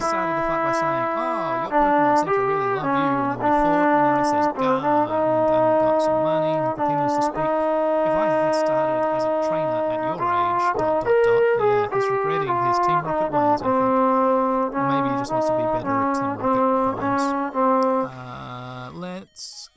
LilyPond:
\new Staff \with { instrumentName = "trombone" } { \time 4/4 \tempo 4 = 106 e'2. d'4 | g'4 cis'4 d'2 | c'8 d'8 dis'2. | d'4 dis'2.~ |
dis'2 f'4 dis'8 ais'8~ | ais'8 gis'8 g'4 f'4 dis'8 d'8 | c'2 cis'4 dis'4 | cis'4 c'4 cis'4 c'4 | }